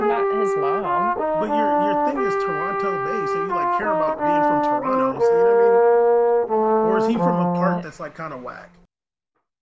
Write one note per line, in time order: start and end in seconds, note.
0.00 0.16 G#4
0.16 0.82 G4
0.83 1.16 F4
1.18 1.47 D#4
1.47 2.14 D4
2.16 3.49 G4
3.49 3.82 F4
3.83 4.17 D#4
4.17 4.82 D4
4.82 5.15 C4
5.16 6.47 A#3
6.47 7.14 A3
7.16 7.83 F3